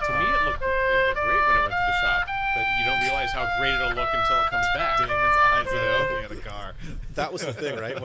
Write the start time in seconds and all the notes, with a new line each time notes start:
0.00 D5
0.60 C5
1.14 D5
1.69 F5
2.27 G5
3.38 F5
3.96 E5
4.50 F5
4.78 E5
5.07 D5
5.65 C5